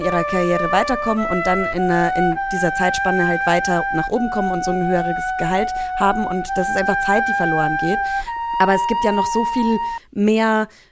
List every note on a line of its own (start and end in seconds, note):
0.00 1.16 D5
1.16 1.75 E5
1.75 2.34 F#5
2.34 4.11 G5
4.14 6.46 F#5
6.46 8.22 G5
8.25 9.98 A#5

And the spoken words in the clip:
ihrer Karriere weiterkommen und dann in, einer, in dieser Zeitspanne halt weiter nach oben kommen und so ein höheres Gehalt haben. Und das ist einfach Zeit, die verloren geht. Aber es gibt ja noch so viel mehr